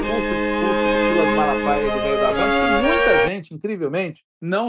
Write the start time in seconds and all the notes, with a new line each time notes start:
0.00 G#3 D#4 C5 G#5
1.85 G#4 D#5
2.31 C#4 C#5 F5
2.79 A#3 A#4 G5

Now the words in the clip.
curto discurso do Silas Malafaia e do Velho da Van, porque muita gente, incrivelmente, não